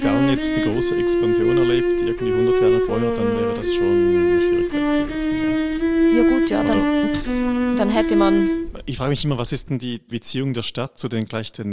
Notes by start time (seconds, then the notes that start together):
0.00 C#4
0.36 D#4
0.73 F4
2.18 F#4
2.88 A#3
3.61 F4
4.72 D4
5.08 D#4
5.79 E4
6.50 D4
7.25 B3
7.95 E4